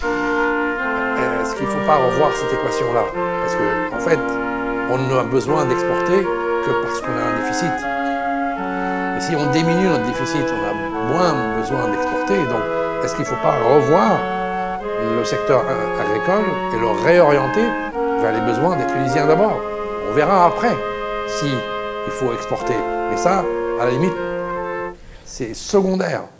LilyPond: <<
  \new Staff \with { instrumentName = "flute" } { \time 4/4 \tempo 4 = 77 ais'4 c''4 d''4 c''4~ | c''4 ais'2 c''4 | cis''4 dis''8 fis''8 f''4 fis''4~ | fis''4 gis''4 fis''2 |
e''2 fis''4 dis''4 | gis''4 ais''4 gis''4 fis''4 | f''4 dis''2.~ | dis''4 f''4 cis''4 c''4 | }
  \new Staff \with { instrumentName = "oboe" } { \time 4/4 f'2 ais'2 | a'4 f'2 a'4 | ais'4 gis'2 a'4 | b'2 cis''4 b'4~ |
b'4 cis''2 c''4 | cis''2 c''4 ais'4 | gis'8 ais'8 c''2.~ | c''2~ c''8 ais'4 a'8 | }
  \new Staff \with { instrumentName = "clarinet" } { \time 4/4 d'4 c'4 g'2 | f'8 dis'8 cis'2 f'4~ | f'4 dis'4 cis'2 | dis'4 e'2 dis'4 |
gis'4 a'2 gis'4~ | gis'4 fis'8 f'8 dis'4 cis'8 dis'8 | f'8 g'8 gis'2.~ | gis'4 f'2. | }
  \new Staff \with { instrumentName = "bassoon" } { \time 4/4 ais4 a4 g8 f8 dis4 | f4 ais,2 f4 | ais4 c'4 cis'4 fis4 | b4 e4 a4 b4 |
e4 a4 fis4 gis4 | f4 fis4 gis4 ais8 c'8 | cis'4 gis2.~ | gis4 a4 ais4 f4 | }
>>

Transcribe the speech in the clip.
Est-ce qu'il ne faut pas revoir cette équation-là Parce qu'en en fait, on n'a besoin d'exporter que parce qu'on a un déficit. Mais si on diminue notre déficit, on a moins besoin d'exporter. Donc, est-ce qu'il ne faut pas revoir le secteur agricole et le réorienter vers les besoins des Tunisiens d'abord? On verra après si il faut exporter. Mais ça, à la limite, c'est secondaire.